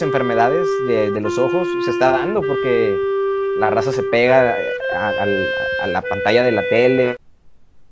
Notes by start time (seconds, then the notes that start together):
0.00 G4
1.22 F4
2.38 G4
4.23 B4
4.79 C5
6.02 B4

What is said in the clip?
enfermedades de, los ojos se está dando porque la raza se pega a, la pantalla de la tele.